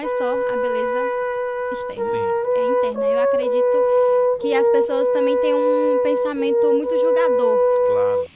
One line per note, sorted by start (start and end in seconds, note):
0.02 1.97 B4
1.97 2.43 A#4
2.43 2.92 B4
2.94 3.41 C#5
3.41 4.39 B4
4.39 4.88 A#4
4.88 6.34 B4
6.35 6.82 A#4
6.82 8.26 B4